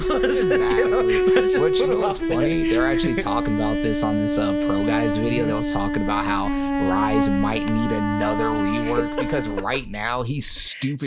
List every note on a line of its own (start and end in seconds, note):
0.00 2.14 F#4
2.20 3.23 E4
3.23 6.43 D4
6.43 7.50 C#4
7.53 9.67 D4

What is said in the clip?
Exactly. Which you know him what's out there. funny? They're actually talking about this on this uh, pro guys video. Mhm. That was talking about how Ryze might need another rework because right now he's stupid